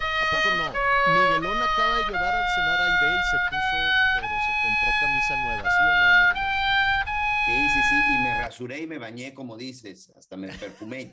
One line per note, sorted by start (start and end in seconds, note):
0.00 0.69 D#5
0.73 1.41 C#5
1.41 2.11 D#5
2.12 3.51 F5
3.51 4.22 F#5
4.22 5.63 G#5
5.64 6.34 F5
6.34 7.04 G5
7.06 8.47 G#5